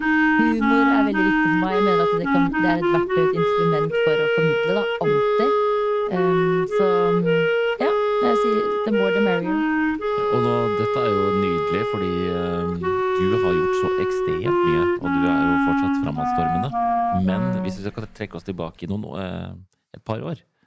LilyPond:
\new Staff \with { instrumentName = "clarinet" } { \time 4/4 \tempo 4 = 108 dis'4 cis'4 dis'4 gis'4 | cis'8 dis'8 f'8 fis'8 gis'4 ais'4~ | ais'4 gis'2 fis'4 | gis'4 ais'4 gis'2 |
ais'4 dis'4 gis'2~ | gis'2. fis'4~ | fis'2 f'4 cis'4~ | cis'4 b4 ais4 fis4 | }